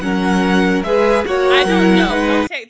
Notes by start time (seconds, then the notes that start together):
0.00 F#3 C#4 A#4 F#5
0.83 G#3 G#4 B4 E5
1.25 A#3 F#4 C#5 F#5
1.64 F#3 E4 A#4
2.06 G#3 D#4 B4